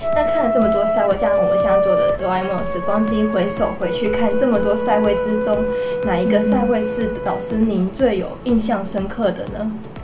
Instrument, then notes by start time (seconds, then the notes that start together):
flute
0.00 E5
1.08 D5
2.18 C#5
3.80 B4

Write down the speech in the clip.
那看了这么多赛会，加上我们现在做的哆啦 A 梦时光机，回首回去看这么多赛会之中，哪一个赛会是老师您最有印象深刻的呢？